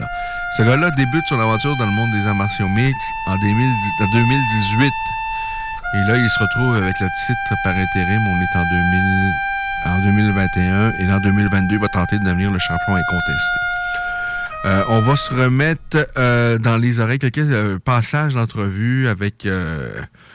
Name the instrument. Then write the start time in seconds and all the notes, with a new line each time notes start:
oboe
0.00 F5
0.96 G5
2.91 A5
5.82 F5
6.80 G5
12.58 F5
14.49 D#5